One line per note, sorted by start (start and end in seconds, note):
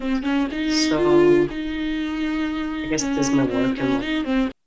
0.00 0.22 C4
0.22 0.47 C#4
0.51 0.97 D#4
0.97 1.47 F4
1.50 2.99 D#4
2.99 3.49 C#4
3.49 3.74 C4
3.77 4.01 C#4
4.01 4.24 D#4
4.24 4.49 C4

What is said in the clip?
So, I guess this is my work in like